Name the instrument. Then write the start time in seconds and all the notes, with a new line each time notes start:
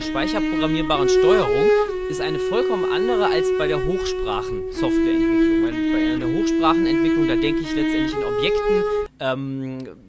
viola
0.00 D#4
0.94 F#4
1.42 G#4
1.88 F#4
4.76 E4
5.71 D#4
6.22 E4
7.63 D#4
8.12 G#4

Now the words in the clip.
speicherprogrammierbaren Steuerung ist eine vollkommen andere als bei der Hochsprachen-Softwareentwicklung. Weil bei einer Hochsprachenentwicklung, da denke ich letztendlich in Objekten ähm,